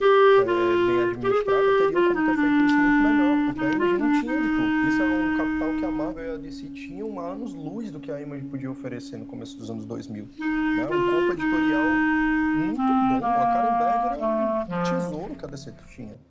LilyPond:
\new Staff \with { instrumentName = "clarinet" } { \time 4/4 \tempo 4 = 127 g'4 f'4. g'16 gis'16 g'4 | f'8 dis'8 d'2~ d'8 dis'8 | f'8 d'8 dis'2.~ | dis'4 cis'2.~ |
cis'1~ | cis'2 dis'4 f'4 | dis'2. c'4 | ais2 a4 f4 | }